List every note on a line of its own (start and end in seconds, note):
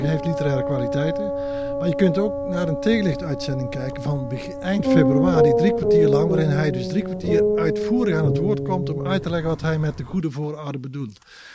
0.00 4.84 C#4
4.84 5.32 C4
5.33 5.81 A#3
5.82 6.26 G#3
6.26 7.23 F#3
7.27 8.23 G#3
8.24 9.21 C#3